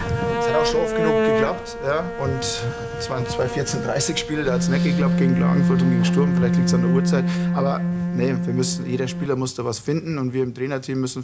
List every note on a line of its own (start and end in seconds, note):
0.00 0.73 A#3
0.73 1.47 A3
1.48 4.44 A#3
4.45 9.26 F3